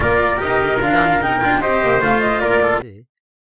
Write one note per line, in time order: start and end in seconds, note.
0.00 0.38 A#3
0.00 0.37 F4
0.00 1.61 A#4
0.00 0.39 D5
0.37 0.82 D#4
0.37 0.77 G4
0.37 0.80 D#5
0.81 1.21 D4
0.81 1.21 F4
0.81 1.22 F5
1.21 1.41 D#4
1.21 1.40 D#4
1.21 1.61 G5
1.40 1.64 D4
1.40 1.60 F4
1.61 1.82 C4
1.61 2.01 G4
1.61 2.41 C5
1.61 2.01 D#5
1.82 2.00 A#3
2.00 2.41 A3
2.00 2.81 F4
2.00 2.20 F5
2.20 2.39 D#5
2.39 2.81 A#3
2.39 2.61 A#4
2.39 2.80 D5
2.62 2.82 A4